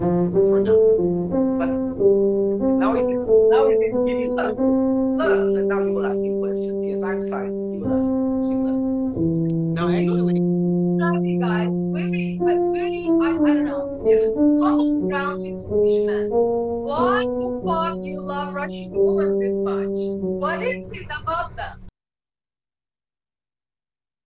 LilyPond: \new Staff \with { instrumentName = "tuba" } { \time 4/4 \tempo 4 = 92 f8 g8 a8 f8 c'4 g4 | c'8 b8 a4 b4 c'4 | g1 | c'2 e4 f4~ |
f2. f'4 | e'8 d'8 cis'8 a8 d'4 fis4 | gis4 ais4 b4 fis4~ | fis4 g2 fis4 | }